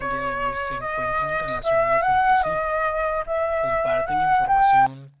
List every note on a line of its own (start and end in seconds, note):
0.00 0.80 C#5
0.80 1.61 D#5
1.63 2.02 E5
2.02 2.42 F#5
2.43 3.24 D#5
3.26 4.06 E5
4.06 4.46 F#5
4.47 4.86 G5